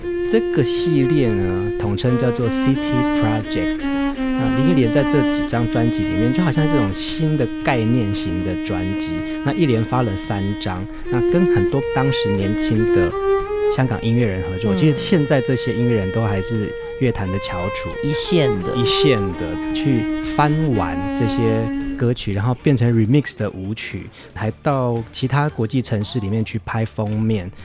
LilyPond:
\new Staff \with { instrumentName = "viola" } { \time 4/4 \tempo 4 = 87 f'2. ais8 c'8 | d'4 dis'8 cis'8 c'4 d'4 | dis'4. d'8 dis'2~ | dis'1 |
f'4 ais'4 dis'8 f'8 g'8 gis'8 | ais'1~ | ais'4 c''4 ais'8 gis'8 g'4 | dis'2 cis'2 | }